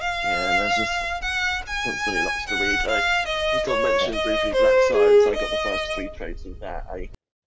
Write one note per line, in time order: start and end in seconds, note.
0.00 1.21 F5
1.21 1.62 F#5
1.67 2.46 G#5
2.46 2.87 F#5
2.88 3.25 F5
3.25 3.66 D#5
3.67 4.08 C#5
4.12 4.52 D#5
4.52 4.93 C5
4.93 5.33 G#4
5.33 6.14 D#5